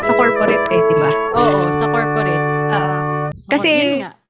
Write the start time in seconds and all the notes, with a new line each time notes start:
0.00 G#3 E4 B4 E5
0.35 D5
0.67 A3 A4 C#5
1.33 D3 F#4 D5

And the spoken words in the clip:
sa corporate eh, di ba? oo, sa corporate. Oo. So, Kasi- yun.